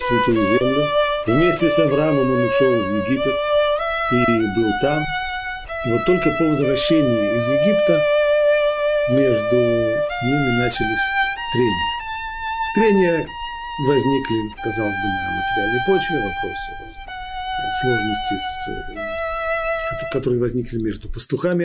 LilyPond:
\new Staff \with { instrumentName = "violin" } { \time 4/4 \tempo 4 = 95 b'8 cis''8 d''4 e''8 d''8 cis''4~ | cis''4 d''4 e''4 fis''4~ | fis''4 e''4. d''4.~ | d''1 |
f''4 g''4 ais''4 a''4~ | a''4 ais''2 g''4~ | g''2. fis''4~ | fis''2 e''2 | }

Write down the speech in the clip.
Святую Землю. Вместе с Авраамом он ушел в Египет и был там. И вот только по возвращении из Египта между ними начались трения. Трения возникли, казалось бы, на материальной почве, вопрос о э, сложности, с, э, которые возникли между пастухами